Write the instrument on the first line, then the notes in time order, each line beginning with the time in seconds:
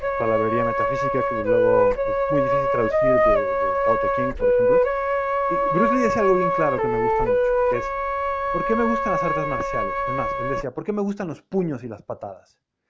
flute
0.00 C#5
1.45 B4
1.95 C#5
2.91 D#5
3.35 C#5
4.39 B4
4.84 C#5
6.77 A4
7.25 B4
7.72 C#5